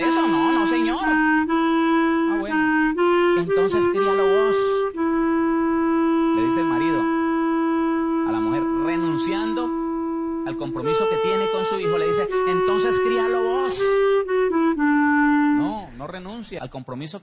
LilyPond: \new Staff \with { instrumentName = "clarinet" } { \time 4/4 \tempo 4 = 122 e'2 dis'4 e'4~ | e'4 dis'4 f'4 g'8 f'8 | g'2 e'2~ | e'1~ |
e'1~ | e'2 a'2 | gis'4 fis'2. | g'4 fis'8 e'8 d'2 | }